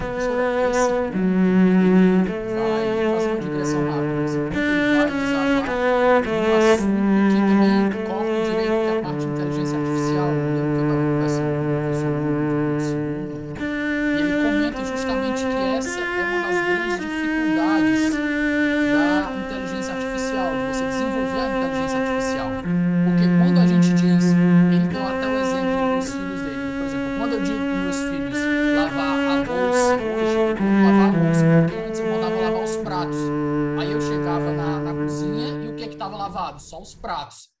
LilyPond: \new Staff \with { instrumentName = "cello" } { \time 4/4 \tempo 4 = 53 b4 fis4 a4 d4 | d'8 cis'8 b8 a8 g4 a4 | d1 | d'4 c'4 f'4 dis'4 |
d'4 c'2. | f2 c'4 cis'4~ | cis'4 d'8 cis'8 b8 a8 g8 e8 | a4 d2. | }